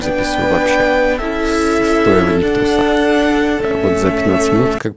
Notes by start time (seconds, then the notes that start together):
0.00 B3 D4 B4 G5
1.18 C#4 E4 A4 E5
2.41 D4 F#5
3.61 A3 C#4 E5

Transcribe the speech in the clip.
записываю вообще, стоя в одних трусах. Э, вот за 15 минут, как